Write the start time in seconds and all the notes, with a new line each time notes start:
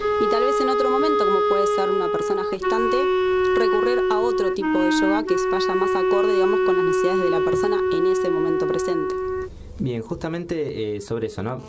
0.00 G#4
2.60 F#4
4.58 D#4
5.24 F#4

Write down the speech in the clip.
y tal vez en otro momento, como puede ser una persona gestante, recurrir a otro tipo de yoga que vaya más acorde, digamos, con las necesidades de la persona en ese momento presente. Bien, justamente eh, sobre eso, ¿no?